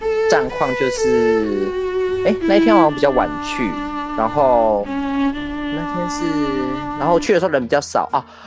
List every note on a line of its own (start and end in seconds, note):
0.01 0.49 A4
0.49 0.97 B4
0.97 1.44 A4
1.44 2.40 F#4
2.41 2.88 E4
2.88 4.81 D4
4.85 5.33 C#4
5.33 7.26 D4